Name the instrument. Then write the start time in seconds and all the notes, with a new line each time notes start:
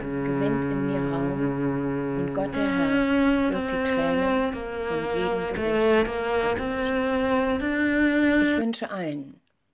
cello
0.00 C#3
2.52 C#4
3.52 C4
4.53 A#3
5.57 A3
6.05 A#3
6.58 C4
7.60 D4